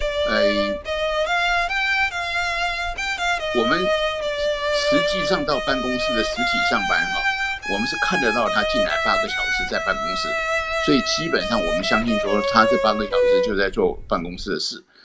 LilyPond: \new Staff \with { instrumentName = "violin" } { \time 4/4 \tempo 4 = 142 d''2 dis''4 f''4 | g''4 f''2 g''8 f''8 | dis''2 d''2~ | d''4 dis''2 f''4 |
g''2 gis''2 | dis''4 e''4 fis''4 e''4~ | e''2. dis''4 | e''8 dis''8 cis''2 b'4 | }